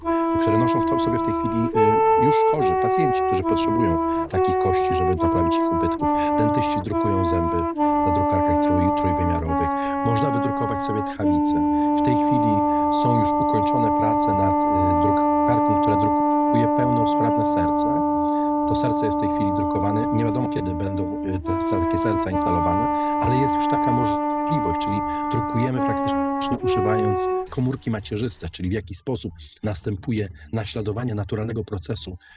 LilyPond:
\new Staff \with { instrumentName = "saxophone" } { \time 4/4 \tempo 4 = 70 e'2 a'4 fis'4 | e'4 fis'4 e'4 d'4 | e'4 d'2 cis'4~ | cis'4 d'2.~ |
d'1~ | d'1~ | d'4 e'4 d'2~ | d'2 cis'4 fis'4 | }